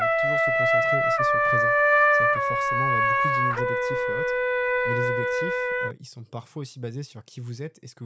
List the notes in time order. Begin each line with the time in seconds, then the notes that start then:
0.00 E5
1.18 D5
2.35 C#5
3.56 B4